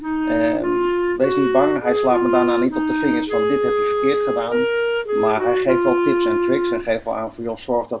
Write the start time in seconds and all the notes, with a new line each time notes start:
0.00 D#4
0.59 F4
1.20 F#4
1.82 G#4
2.09 F4
2.68 D#4
3.26 G#4
4.47 A#4
5.05 G#4
5.36 F#4
5.65 F4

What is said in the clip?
Ehm, wees niet bang, hij slaat me daarna niet op de vingers van dit heb je verkeerd gedaan. Maar hij geeft wel tips en tricks en geeft wel aan voor joh, zorg dat